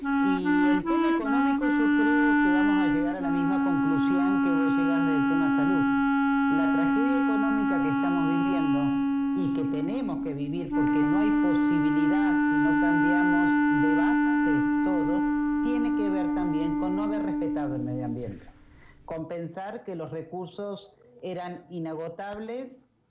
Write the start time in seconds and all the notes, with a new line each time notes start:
0.00 C#4
0.41 D4
0.83 E4
1.21 C#4
1.58 D4
3.17 C#4
10.67 D4